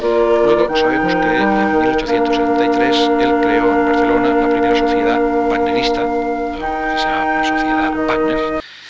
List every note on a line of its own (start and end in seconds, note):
0.00 0.67 A#3
0.00 0.67 F4
0.00 8.60 A#4
0.00 0.67 D5
0.67 1.01 D#3
0.67 2.04 D#4
0.67 2.02 G5
1.01 1.35 F3
1.37 1.70 G3
1.70 2.04 D#3
2.05 6.57 A#3
2.05 6.59 D4
2.05 6.60 F5
6.57 7.92 D#4
6.57 8.60 D#4
6.57 7.94 G5
7.94 8.60 D#3
7.94 8.60 D#5